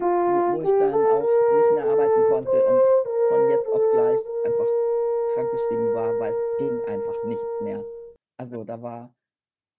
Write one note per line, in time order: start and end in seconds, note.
0.00 0.60 F4
0.63 0.91 G4
0.91 1.20 A4
1.20 1.81 A#4
1.81 2.41 A4
2.45 3.05 C5
3.05 3.65 A#4
3.65 4.25 A4
4.25 8.16 A#4